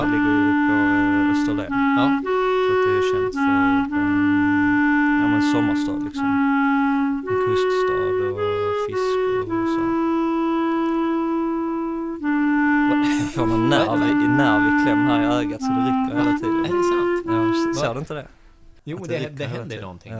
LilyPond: \new Staff \with { instrumentName = "clarinet" } { \time 4/4 \tempo 4 = 108 d'2. cis'4 | fis'2 cis'4 d'4~ | d'2. cis'4~ | cis'4 fis'2 gis'4 |
fis'4 e'2.~ | e'2 d'2 | e'4 d'2. | c'4 d'8 e'8 f'4 e'4 | }